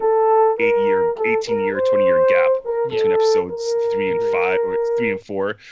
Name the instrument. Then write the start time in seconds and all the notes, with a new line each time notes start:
horn
0.00 A4
0.58 A#4
1.17 A4
1.47 A#4
1.74 C5
2.65 A#4
2.90 A4
3.48 A#4